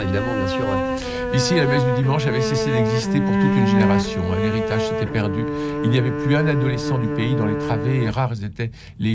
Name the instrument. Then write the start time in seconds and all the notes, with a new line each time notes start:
cello
0.00 C4
1.02 B3
2.03 A3
3.02 G3
4.04 A3
5.08 D3